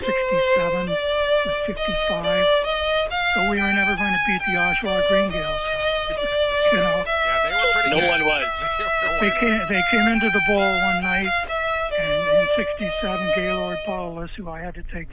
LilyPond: \new Staff \with { instrumentName = "violin" } { \time 4/4 \tempo 4 = 136 c''2 d''2 | dis''4 d''4 dis''4 f''4 | g''4 gis''4 g''4 d''4 | dis''2 d''2 |
e''4 f''4 g''4 e''4~ | e''2 f''4 g''4 | f''4 g''8 f''8 e''4 d''4~ | d''4 dis''2. | }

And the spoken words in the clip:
'67 with 55. So we were never going to beat the Oshawa Green Gaels. Oh, yes. You know. Yeah, they were pretty. No good. one was. They, were they came. They came into the bowl one night and in 67, Gaylord Powless, who I had to take